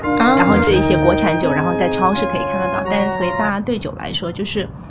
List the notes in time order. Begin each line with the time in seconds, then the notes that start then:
0.00 D4 F4 A#4 F5
0.68 D#4 G5
0.74 D#4
1.41 C4 G#4 G#5
2.11 C#4 F4 C#5
2.83 F#3 F#4 A#5
3.20 F4